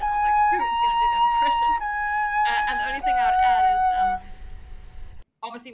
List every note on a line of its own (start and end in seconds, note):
0.00 0.59 G#5
0.59 1.79 A#5
1.79 2.99 G#5
3.01 4.21 F#5